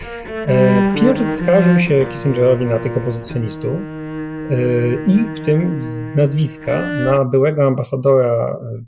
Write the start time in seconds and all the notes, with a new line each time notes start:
0.01 A#3
0.27 A3
0.47 G3
0.94 D3
1.15 D#3
1.40 F3
1.86 A#2
3.29 D#3
6.68 D4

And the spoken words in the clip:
E, Pinochet skarżył się Kissingerowi na tych opozycjonistów y, i w tym z nazwiska na byłego ambasadora